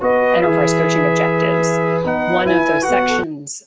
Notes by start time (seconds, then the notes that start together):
0.00 B3 F#4 B4 D#5
0.40 E3 G#4 E5
2.04 B3 D#4 F#5
2.44 E4 G#5
2.81 F#4 F#5
2.88 B3
3.07 A4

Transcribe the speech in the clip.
enterprise coaching objectives one of those sections